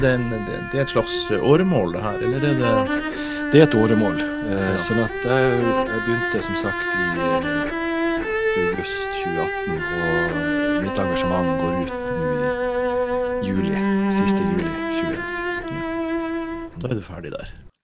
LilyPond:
\new Staff \with { instrumentName = "cello" } { \time 4/4 \tempo 4 = 115 f'1 | fis'8 dis'8 c'8 d'16 dis'16 d'2~ | d'8. f'4 g'4 c'8 f'8.~ | f'16 e'8 f'4 c'8 d'8 e'4 a'16~ |
a'8. g'2 f'4 d'16~ | d'8. c'2 b4~ b16~ | b2 g2 | e'4 f'4 e'2 | }